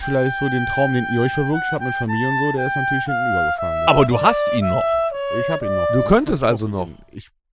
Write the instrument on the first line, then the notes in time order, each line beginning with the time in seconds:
clarinet
0.00 G5
1.52 F#5
1.79 G5
2.07 A5
2.56 G5
3.07 F5
3.57 E5
4.10 D5
4.60 E5
5.11 C#5
5.60 D5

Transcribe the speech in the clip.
vielleicht so den Traum, den ihr euch verwirklicht habt mit Familie und so, der ist natürlich hinten übergefallen. Aber du hast ihn noch. ich habe ihn noch. Du Ich könntest also noch. Ich